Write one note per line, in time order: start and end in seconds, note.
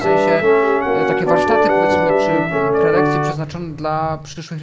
0.00 0.40 G3
0.00 0.41 D4
0.00 0.44 B4
0.00 0.81 E5
0.40 0.82 A3
0.40 1.24 C#4
0.40 0.62 A4
0.62 0.83 G4
0.81 1.24 A#3
0.81 1.64 F#4
0.81 1.23 F#5
1.24 1.45 B3
1.24 2.49 D4
1.24 1.68 D5
1.46 1.67 A3
1.64 1.88 G3
1.64 2.48 B4
1.64 2.09 F#5
1.90 2.08 F#3
2.08 2.28 G3
2.08 2.72 E5
2.28 2.49 E3
2.49 2.93 A3
2.49 2.91 C#4
2.49 3.37 A4
2.73 3.36 D5
2.93 3.35 D3
2.93 3.37 F#4